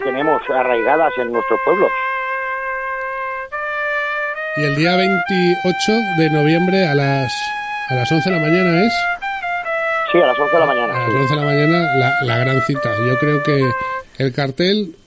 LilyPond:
\new Staff \with { instrumentName = "trumpet" } { \time 4/4 \tempo 4 = 137 g'8 a'8 b'2 c''4~ | c''1 | d''2 dis''4 f''4 | g''1 |
gis''2 g''4 e''4 | f''4 g''8 f''8 e''4 d''4~ | d''4 c''4 e''4 f''4 | e''4 d''2 c''4 | }